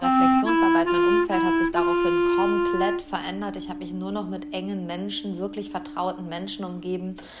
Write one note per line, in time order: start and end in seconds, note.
0.02 0.44 C4
0.44 0.84 E4
0.84 1.27 F4
1.29 1.71 E4
1.73 3.01 F4
3.01 7.27 D4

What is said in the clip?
Reflexionsarbeit. Mein Umfeld hat sich daraufhin komplett verändert. Ich habe mich nur noch mit engen Menschen, wirklich vertrauten Menschen umgeben.